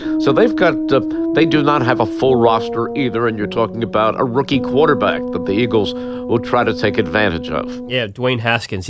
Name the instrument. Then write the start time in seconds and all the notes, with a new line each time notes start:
tuba
0.00 D#4
1.12 E4
2.26 A#3
3.39 F#3
4.52 B3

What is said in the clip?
So they've got uh, they do not have a full roster either, and you're talking about a rookie quarterback that the Eagles will try to take advantage of. Yeah, Dwayne Haskins.